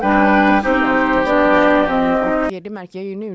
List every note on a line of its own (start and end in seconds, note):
0.00 0.63 G3
0.00 0.62 D4
0.00 0.62 B4
0.00 0.62 G5
0.62 1.24 C4
0.62 1.24 D#4
0.62 2.49 G4
0.62 1.26 C5
1.24 1.86 B3
1.24 1.88 D4
1.24 1.88 D5
1.87 2.49 C4
1.87 2.19 C4
1.87 2.49 D#5
2.20 2.49 D#4